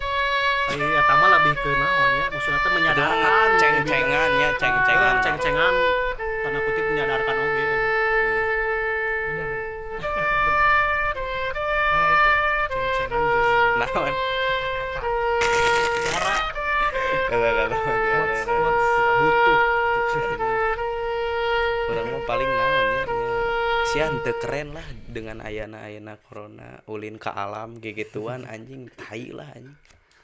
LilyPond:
\new Staff \with { instrumentName = "oboe" } { \time 4/4 \tempo 4 = 78 cis''4 d''4 cis''4 d''4 | a'4 b'4 fis'4 b'4 | a'1~ | a'4 d''4. c''8 d''4~ |
d''8 c''8 ais'4 c''4. ais'8~ | ais'4 dis''8 d''8 c''8 ais'8 a'4 | ais'2~ ais'8 a'8 ais'4~ | ais'4 c''4 ais'2 | }